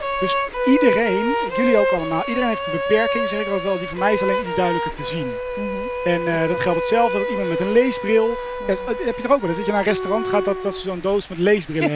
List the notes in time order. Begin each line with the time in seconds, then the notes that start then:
0.00 C#5
0.53 B4
1.01 A#4
1.49 C5
1.99 C#5
3.96 B4
4.44 A#4
4.97 B4
9.38 A#4
9.86 F#4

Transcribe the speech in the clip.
Dus iedereen, jullie ook allemaal, iedereen heeft een beperking, zeg ik altijd wel. Die voor mij is alleen iets duidelijker te zien. En eh, dat geldt hetzelfde dat iemand met een leesbril. Ja, heb je er ook wel. eens, Dat je naar een restaurant gaat, dat, dat ze zo'n doos met leesbrillen Ja,